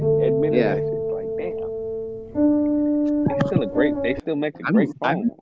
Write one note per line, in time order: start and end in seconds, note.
0.00 2.34 A3
2.34 3.26 D4
3.26 3.73 C#4
3.74 3.94 D4
3.94 4.17 C#4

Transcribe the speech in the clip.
admitting Yeah. that shit, it's like damn. It's still a great they still make a I'm- great I'm- phone.